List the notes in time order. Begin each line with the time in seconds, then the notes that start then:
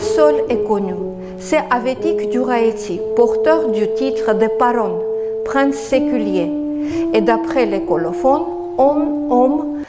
0.00 A3
0.51 G#3
0.97 F#3
1.97 G#3
2.95 A3
5.91 D4
6.90 E4
7.85 F4
8.85 D4